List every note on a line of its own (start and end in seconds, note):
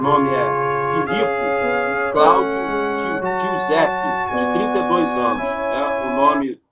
0.00 1.07 C#3
0.00 1.07 F4
0.00 1.07 G#4
0.00 1.06 C#5
1.06 1.60 C#4
1.06 2.14 G#4
1.06 4.31 C#5
1.06 2.13 F5
1.61 1.87 B3
1.87 2.13 C#4
2.15 2.67 A3
2.15 3.21 C#4
2.15 3.22 F#5
2.67 3.20 G#3
3.20 4.27 F#3
3.20 5.35 F#4
3.20 4.27 A5
4.27 5.39 B3
4.27 5.37 D5
4.27 6.41 G#5
5.37 6.43 C#4
5.37 6.43 E4
5.37 6.43 C#5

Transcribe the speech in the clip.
nome é Filippo Cláudio Giuseppe, de 32 anos. Né? O nome